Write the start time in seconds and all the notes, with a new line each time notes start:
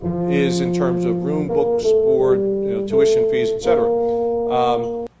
0.03 F3
1.48 A#3
1.83 A3
2.19 G3
2.90 A3
3.64 A#3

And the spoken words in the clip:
is in terms of room, books, board, you know, tuition fees, etc. Um,